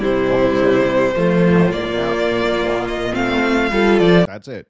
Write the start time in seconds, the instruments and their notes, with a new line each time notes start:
0.00 cello C3, viola G3, violin E4 C5
1.15 cello F3, viola A3, violin F4
1.71 cello A#3, viola A#3, violin D5
2.87 violin D#5
3.12 cello A3, viola C4, violin F5
3.71 cello G3, viola F4, violin A4
3.98 cello F3, violin D5